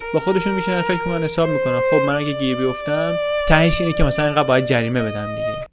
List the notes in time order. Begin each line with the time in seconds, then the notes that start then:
0.00 A#4
1.42 C5
2.10 D5
4.95 D#5